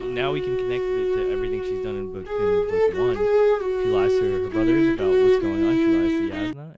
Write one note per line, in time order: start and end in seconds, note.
0.00 2.24 F#4
2.26 2.69 G#4
2.69 2.92 A4
2.93 3.15 F#4
3.15 3.60 G#4
3.60 4.50 F#4
4.52 4.97 E4
4.98 5.40 F#4
5.40 6.31 E4
6.32 6.53 D#4